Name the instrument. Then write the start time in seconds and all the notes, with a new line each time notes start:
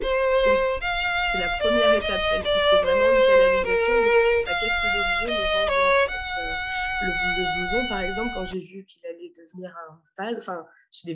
violin
0.02 C5
0.80 F5
1.60 D5
2.01 D#5
2.44 D5
2.83 C5
3.63 A#4
4.46 F5
5.27 D#5
5.68 C#5
6.08 F#5